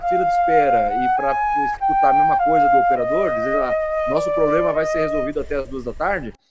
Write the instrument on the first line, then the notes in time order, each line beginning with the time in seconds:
flute
0.00 F5
0.88 F#5
1.17 G#5
1.80 G5
2.39 F5
2.96 D#5
4.15 D5
4.73 D#5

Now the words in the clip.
fila de espera e para escutar a mesma coisa do operador, dizendo lá, nosso problema vai ser resolvido até as duas da tarde,